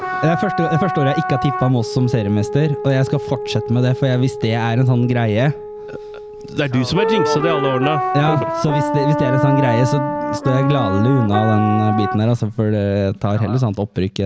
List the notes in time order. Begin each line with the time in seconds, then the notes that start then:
0.00 F#4
1.72 G#4
6.94 A4
7.39 G4
7.81 F#4
8.24 E4
8.68 D4
10.42 C#4
11.33 F#4